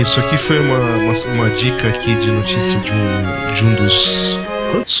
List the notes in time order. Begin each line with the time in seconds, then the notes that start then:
0.00 C#4 G#4 C#5 E5
0.38 D#4 F#4 B4 F#5
0.80 E4 G#5
1.22 D#4 F#4 F#5
1.59 C#4 D#5 G#5
1.83 B3
2.01 C#4 F4 C#5
2.42 F#3 F#4 A#5
2.81 C4 D#4 D#5 G#5
3.05 F#5
3.22 C#4 G#4 C#5 F5
3.62 A#3 F#4 F#5
4.03 F#3 A#4 D#5
4.43 G#3 G#4 C5
4.64 F#4